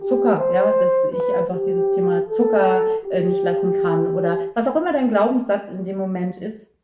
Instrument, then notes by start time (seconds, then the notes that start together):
horn
0.00 G4
0.37 C5
1.12 B4
1.51 G4
2.26 A4
3.03 G4